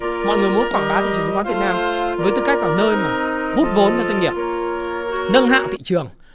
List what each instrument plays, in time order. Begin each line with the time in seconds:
0.00 bassoon A#3, clarinet F4, oboe A#4, flute D5
0.71 bassoon G3, clarinet G4, flute D#5
1.43 bassoon A3, clarinet F4, oboe C5, flute F5
2.17 bassoon A#3, oboe A#4, flute D5
2.86 bassoon C4, clarinet D#4, flute D#5
3.59 bassoon F3, clarinet F4, oboe A4
4.34 bassoon A#3, oboe A#4, flute C#5
5.08 clarinet F#4